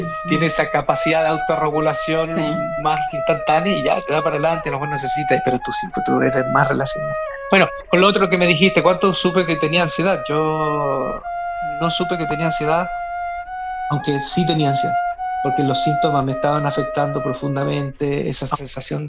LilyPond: \new Staff \with { instrumentName = "flute" } { \time 4/4 \tempo 4 = 107 dis''4. e''8 fis''4 dis''4 | e''4 fis''8 e''8 dis''4 cis''4 | dis''16 b'16 gis''8 fis''4 gis''8 fis''8 e''4 | dis''4 cis''4 dis''2 |
cis''2 dis''2 | f''1 | fis''4 gis''8 fis''8 f''4 fis''4 | f''4 dis''2 cis''4 | }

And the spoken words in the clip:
tiene esa capacidad de autorregulación más instantánea y ya te da para adelante, a lo mejor necesita, pero tú sí, pues tú eres más relacionado. Bueno, con lo otro que me dijiste, ¿cuánto supe que tenía ansiedad? Yo no supe que tenía ansiedad, aunque sí tenía ansiedad, porque los síntomas me estaban afectando profundamente, esa sensación